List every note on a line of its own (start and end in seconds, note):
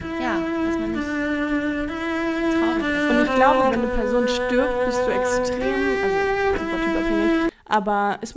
0.00 0.94 E4
0.94 1.88 D4
1.88 2.80 E4
2.80 3.26 D4
3.26 3.73 C4
3.73 5.61 B3
5.61 6.55 G4
6.56 7.49 E4